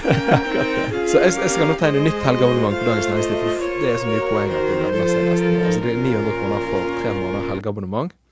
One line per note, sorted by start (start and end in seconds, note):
0.00 0.45 A#3
0.00 0.45 C#4
0.00 0.89 A#4
0.00 0.91 G5
0.45 0.89 C4
0.45 0.89 D#4
0.89 1.79 C#4
0.89 1.35 F4
0.89 1.32 G#4
0.89 1.79 F5
1.32 1.79 G4
1.32 1.77 A#4
1.79 2.69 G#3
1.79 2.24 G#4
1.79 4.03 C5
1.79 2.68 D#5
2.24 2.69 F#4
2.69 3.56 A3
2.69 4.02 F4
2.69 3.14 F5
3.15 3.60 D#5
3.56 4.46 A#3
3.56 4.47 C#5
4.02 4.91 F#4
4.02 4.92 A#4
4.47 4.93 D#3
4.47 5.37 C5
4.92 5.81 F3
4.92 5.61 F4
4.92 5.81 A4
5.37 7.60 A#4
5.61 5.81 D#4
5.81 7.60 A#2
5.81 7.60 C#4
5.81 7.60 F4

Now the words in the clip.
Akkurat det. Så jeg, jeg skal nå tegne nytt helgeabonnement på Dagens Næringsliv, for det er så mye poeng at det lønner seg nesten nå. Altså det er 900 kroner for tre måneder helgeabonnement,